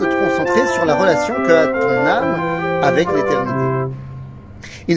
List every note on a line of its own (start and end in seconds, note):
0.00 0.43 E4
0.00 0.43 G4
0.00 0.87 C5
0.00 0.45 G5
0.43 0.85 F4
0.43 0.66 F4
0.43 0.87 A5
0.66 0.88 E4
0.85 1.28 B3
0.85 1.32 D4
0.85 1.31 D5
0.85 1.09 G5
1.10 1.30 F5
1.30 1.75 C4
1.30 1.73 G4
1.30 2.39 C5
1.30 1.73 E5
1.73 2.18 A3
1.73 1.95 C4
1.73 2.16 F5
1.95 2.16 D4
2.18 2.83 E3
2.18 2.38 E4
2.18 3.05 G5
2.38 2.58 F4
2.38 2.61 B4
2.58 3.02 G4
2.58 3.05 C5
2.83 3.04 F3
3.04 3.48 G3
3.04 3.14 F4
3.04 3.50 B4
3.04 3.45 D5
3.14 3.24 E4
3.25 3.46 F4
3.45 3.91 C3
3.45 3.89 E4
3.45 3.94 G4
3.45 3.88 C5